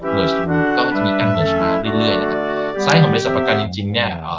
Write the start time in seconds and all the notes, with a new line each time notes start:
0.00 E3 C#4 G4 E5
0.44 D3 D4 F#4 F#5
0.90 G3 B4 E5
1.33 A3
1.39 C#4 A4
1.60 E4
1.82 D3 A3 F#4 D5
2.74 G3 B3 G4
3.21 C3 C4 E5
3.40 B3